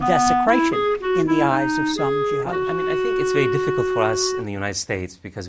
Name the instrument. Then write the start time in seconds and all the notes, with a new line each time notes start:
clarinet
0.00 B3
0.48 E4
0.71 G#4
1.00 F#4
1.25 E4
1.49 D#4
1.95 G#4
2.49 F#4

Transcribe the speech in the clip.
desecration in the eyes of some jihadists? Well, I mean, I think it's very difficult for us in the United States because